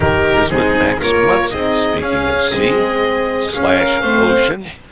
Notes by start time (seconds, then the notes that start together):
0.00 D#3 D#4 G4 A#4
0.49 G#3 C4 D#4 G#4
0.99 A#3 F4 A#4 C#5
1.50 C4 D#4 G#4 D#5
2.01 C#4 F5
2.50 G#3 C4 D#5
3.53 C#4 F5
3.77 A#4
4.01 A3 C4 C5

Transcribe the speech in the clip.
is with Max Muncy. Speaking of sea slash ocean,